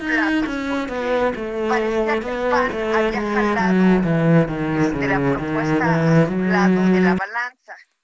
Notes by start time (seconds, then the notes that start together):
0.00 D#4
0.46 C#4
0.88 B3
1.35 A3
2.22 B3
2.71 A3
3.13 G#3
3.58 F#3
4.03 E3
4.48 D#3
4.93 C#3
5.38 D#3
5.83 E3
6.28 F#3